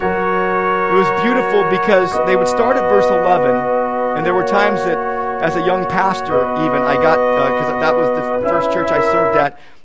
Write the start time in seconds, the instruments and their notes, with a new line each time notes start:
0.00 tuba F#3, trombone F#4, horn A#4, trumpet C#5
2.11 tuba B3, horn B4, trumpet D#5
4.20 tuba A#3, horn C#5, trumpet C#5
6.29 tuba B3, horn B4, trumpet D#5
8.42 tuba C#4, trombone E4, trumpet E5
8.94 horn A#4